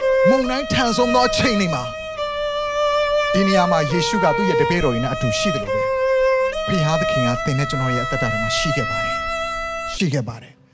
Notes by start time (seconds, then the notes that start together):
0.00 C5
0.43 D#5
2.17 D5
3.90 A#4
4.78 D#5
5.66 C5
6.52 D#5
7.36 E5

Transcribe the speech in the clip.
မုံတိုင်းထန်ဆုံးသောအချိန်တွေမှာဒီနေရာမှာယေရှုကသူ့ရဲ့တပည့်တော်တွေနဲ့အတူရှိတယ်လို့ပဲဖခင်သခင်ကသင်နဲ့ကျွန်တော်ရဲ့အသက်တာထဲမှာရှိခဲ့ပါတယ်ရှိခဲ့ပါတယ်